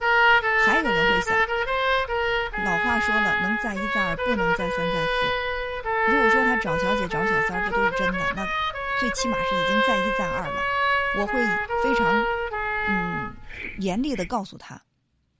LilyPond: \new Staff \with { instrumentName = "oboe" } { \time 4/4 \tempo 4 = 144 ais'4 a'4 ais'4 a'8 ais'8 | c''4 ais'4 gis'2~ | gis'4 cis''4 b'8 ais'8 b'4~ | b'2 a'2 |
b'4 a'4 gis'8 ais'8 c''8 cis''8 | dis''4 cis''4 c''2~ | c''4 cis''2 gis'4 | ais'2 gis'2 | }